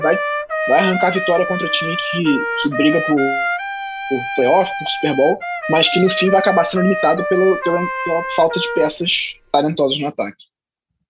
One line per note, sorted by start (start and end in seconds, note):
0.00 0.45 D5
0.49 0.92 D#5
0.92 1.14 F5
1.14 1.34 D#5
1.34 2.24 D5
2.25 2.69 A#4
2.71 3.16 D#5
3.16 3.58 F5
3.58 5.37 G5
5.40 5.62 F5
5.62 5.84 D#5
5.84 6.06 F5
6.06 6.26 D#5
6.26 6.71 D5
6.75 7.17 D#5
7.17 7.61 D5
7.61 8.49 C5
8.49 8.94 A#4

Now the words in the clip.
vai, vai arrancar vitória contra time que, que briga por, por playoff, por Super Bowl, mas que no fim vai acabar sendo limitado pelo, pela, pela falta de peças talentosas no ataque.